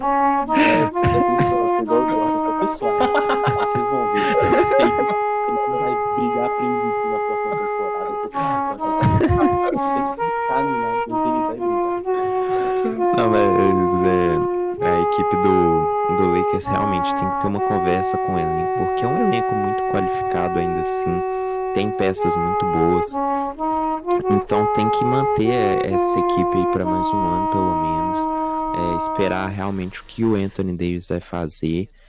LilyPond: \new Staff \with { instrumentName = "saxophone" } { \time 4/4 \tempo 4 = 65 cis'8 dis'8 f'4 dis'4 gis'4~ | gis'1~ | gis'4 cis'8 dis'8 f'8 cis'8 ais'4 | dis'8 f'8 fis'4 f'2 |
gis'2 cis'4 fis'4~ | fis'1 | gis'4 cis'8 dis'8 f'16 fis'16 gis'4 fis'8 | f'4 dis'2. | }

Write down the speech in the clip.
É, é pessoal, igual o Jordan, é pessoal. Vocês vão ver. Ele, ele vai brigar para MVP na próxima temporada. Eu tô cravando. Sem ficar nem nada, mas ele vai brigar. Não, mas é, a equipe do, do Lakers realmente tem que ter uma conversa com o elenco, porque é um elenco muito qualificado ainda assim. Tem peças muito boas. Então tem que manter essa equipe aí para mais um ano, pelo menos é, esperar realmente o que o Anthony Davis vai fazer